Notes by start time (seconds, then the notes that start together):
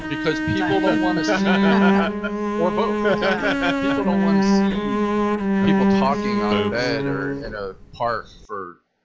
0.00 D#4
1.36 G3
2.04 G#3
3.40 C#4
4.03 G3
4.73 G#3
5.38 G3
6.06 G#3
6.75 C#3